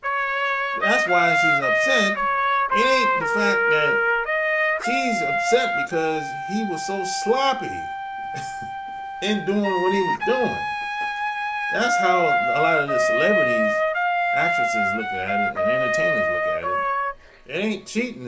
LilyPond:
\new Staff \with { instrumentName = "trumpet" } { \time 4/4 \tempo 4 = 112 cis''4. dis''8 f''4 dis''4 | cis''4 c''4 ais'2 | dis''4 f''2 g''4~ | g''1~ |
g''2 ais''4 gis''4~ | gis''2 f''2 | dis''2 f''2 | fis''8 f''8 dis''2 cis''4 | }